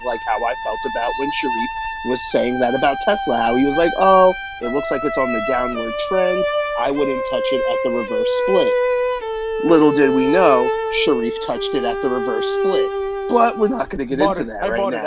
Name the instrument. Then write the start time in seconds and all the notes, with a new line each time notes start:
violin
0.00 A5
2.30 G5
4.62 E5
5.74 D5
6.94 C5
8.08 B4
9.20 A4
11.54 G4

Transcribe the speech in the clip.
Like how I felt about when Sharif was saying that about Tesla, how he was like, oh, it looks like it's on the downward trend. I wouldn't touch it at the reverse split. Little did we know, Sharif touched it at the reverse split. But we're not going to get into it- that I right bought it now.